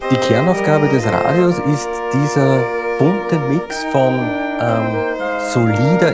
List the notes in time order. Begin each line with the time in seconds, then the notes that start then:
0.00 C4 G4 C5 D#5
0.50 G3 A#4
0.95 A3 F4 C5
1.47 A#3 A#4 D5
3.68 D#4 G5
4.18 D4
4.66 C4 C5
4.91 A#3
5.18 G#3 F5
5.64 A#3 D4 A#4